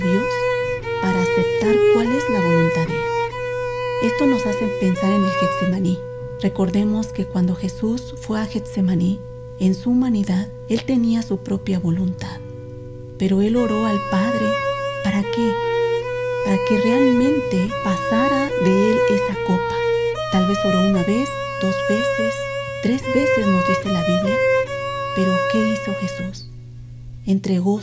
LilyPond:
\new Staff \with { instrumentName = "violin" } { \time 4/4 \tempo 4 = 73 b'4 ais'4 gis'8 b'4 ais'8 | b'2 cis''4 b'4~ | b'1~ | b'1~ |
b'8 cis''2 ais'4 b'8~ | b'4. cis''4 b'4 ais'8~ | ais'8 dis''4 cis''2~ cis''8 | c''8 cis''8 dis''8 c''8 cis''2 | }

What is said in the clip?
Dios para aceptar cuál es la voluntad de Él. Esto nos hace pensar en el Getsemaní. Recordemos que cuando Jesús fue a Getsemaní, en su humanidad, Él tenía su propia voluntad. Pero Él oró al Padre. ¿Para qué? Para que realmente pasara de Él esa copa. Tal vez oró una vez, dos veces, tres veces nos dice la Biblia. Pero ¿qué hizo Jesús? Entregó